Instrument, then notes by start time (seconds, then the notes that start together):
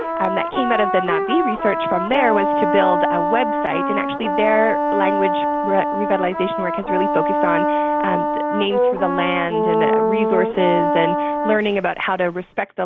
trombone
0.00 E4
0.54 F#4
1.06 G4
1.28 F#4
1.58 E4
2.12 D4
3.69 C#4
4.23 D4
6.30 E4
6.86 D4
8.68 B3
8.98 C#4
9.49 A3
10.54 D4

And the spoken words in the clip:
um, that came out of the Navi research from there was to build a website. And actually, their language re- revitalization work has really focused on um, names for the land and uh, resources and learning about how to respect the